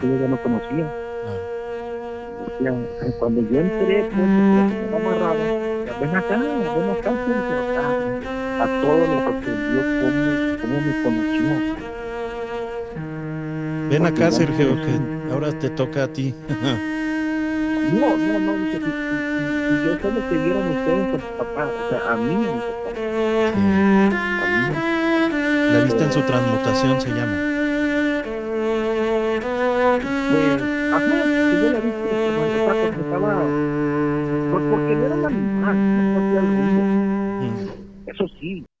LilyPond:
\new Staff \with { instrumentName = "cello" } { \time 4/4 \tempo 4 = 51 ais2. a8 g8 | a4 ais4 b4 c'4 | d'4 dis'4 ais4 dis4~ | dis2 dis'2 |
d'4 c'4 ais4. a8 | g8 f'8 e'8 d'8 c'4 d'4 | a4 b8 cis'8 d'4 a4 | d2 g2 | }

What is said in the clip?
ella ya no conocía. Claro. Me decía, o sea, cuando yo entré, pues, porque la tenían amarrada, decía, ven acá, ven acá, Sergio, acá. A todos les sorprendió cómo, cómo me conoció. Ven Porque acá, Sergio, que ahora te toca a ti. No, no, no, dice, si, si, si, si yo sé lo que vieron ustedes con tu papá, o sea, a mí, a mi papá, sí. a mí, a mi- La vista en su transmutación se llama. pues, ajá, que yo la vi, o sea, cuando estaba, pues porque no era un animal, nomás hacía el ruido. Eso sí,